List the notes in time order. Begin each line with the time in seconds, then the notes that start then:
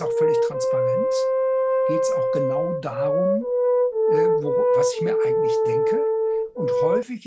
0.00 A#4
0.51 C5
2.88 C#5
3.40 B4
3.92 A4
4.42 B4
4.93 A4
6.55 B4